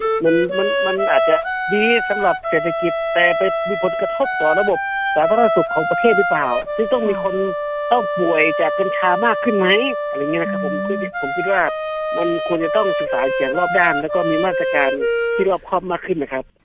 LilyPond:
\new Staff \with { instrumentName = "clarinet" } { \time 4/4 \tempo 4 = 124 a'8 b'8 cis''4 e''4 fis''4~ | fis''4 e''2.~ | e''8. fis''4 g''4 e''4 f''16~ | f''4~ f''16 dis''8 d''2~ d''16~ |
d''1~ | d''2. f''4 | dis''2 d''4 c''4 | f''4 d''4 c''4 ais'4 | }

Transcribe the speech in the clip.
มันมันมันอาจจะดีสำหรับเศรษฐกิจแต่ไปมีผลกระทบต่อระบบสาธารณสุขของประเทศหรือเปล่า ที่ต้องมีคนต้องป่วยจากกัญชามากขึ้นไหมอะไรเงี้ยนะครับ ผมคือผมคิดว่ามันควรจะต้องศึกษาอย่างรอบด้าน แล้วก็มีมาตรการที่รอบคอบมากขึ้นนะครับ